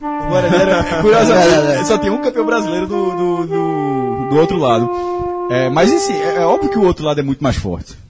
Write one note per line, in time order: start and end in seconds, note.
0.00 1.15 D4
1.18 1.73 D#4
1.73 2.31 D4
2.33 2.88 D#4
2.88 3.46 F4
3.46 4.62 G4
4.63 5.76 F4
5.76 6.91 G4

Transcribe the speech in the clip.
O Guarani era, curiosamente, É, é, é. só tinha um campeão brasileiro do, do, do, do outro lado. É, mas, assim, é, é óbvio que o outro lado é muito mais forte.